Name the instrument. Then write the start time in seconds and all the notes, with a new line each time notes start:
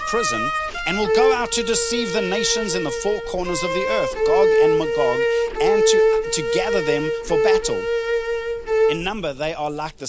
viola
0.00 D#5
0.74 F5
1.04 A4
1.36 A#4
3.45 C5
4.15 A4
4.82 A#4
5.55 A4
6.23 A#4
7.29 A4
7.62 A#4
8.66 A4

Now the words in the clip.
prison and will go out to deceive the nations in the four corners of the earth, Gog and Magog, and to, to gather them for battle. In number, they are like the